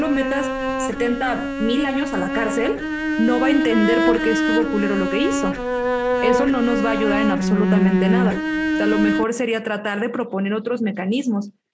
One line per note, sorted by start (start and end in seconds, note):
0.00 0.92 C4
0.93 2.78 C#4
2.79 3.69 D#4
3.69 4.15 E4
4.17 4.62 D#4
4.62 5.55 C#4
5.55 6.47 B3
6.50 7.37 C#4
7.37 8.30 F#3
8.34 9.23 D#4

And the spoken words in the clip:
lo metas 70 mil años a la cárcel, no va a entender por qué estuvo culero lo que hizo. Eso no nos va a ayudar en absolutamente nada. O sea, lo mejor sería tratar de proponer otros mecanismos,